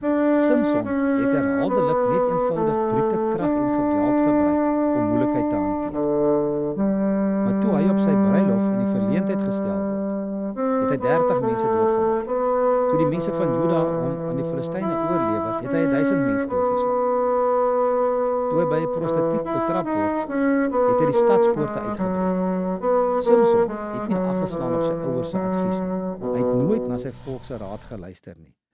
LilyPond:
\new Staff \with { instrumentName = "bassoon" } { \time 4/4 \tempo 4 = 71 d'4 cis'4 b4 a4 | d'2. d4 | g1~ | g8 c'8 b8 a4 b4 e8~ |
e4. e'4 cis'4 b8~ | b2~ b8 e8 e'8 dis'8 | cis'8 b8 ais8 gis8 fis4 b8 ais8 | gis8 fis8 e4 fis4 b,4 | }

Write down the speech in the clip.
Samson het herhaaldelik net eenvoudig brute krag en geweld gebruik om moeilikheid te hanteer. Maar toe hy op sy bruilof in die verleentheid gestel word, het hy 30 mense doodgemaak. Toe die mense van Juda hom aan die Filistyne oorlewer, het hy 1000 mense doodgeslaan. Toe hy by 'n prostituut betrap word, het hy die stadspoorte uitgebreek. Samson het nie aggeslaan op sy ouers se advies nie. Hy het nooit na sy volk se raad geluister nie